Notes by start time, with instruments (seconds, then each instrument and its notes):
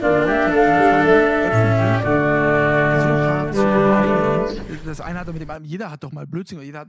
0.00 tuba A#3, cello D4, oboe F4, flute D5
0.26 oboe G4, flute E5
0.49 tuba A3, oboe A4, flute F5
0.78 tuba G3
1.03 tuba A3, flute E5
1.51 tuba A2, cello C#4
1.77 oboe G4
1.98 cello A3, oboe F#4, flute D5
2.05 tuba D3
3.51 tuba G3, cello G3, oboe D4, flute B4
4.05 cello A3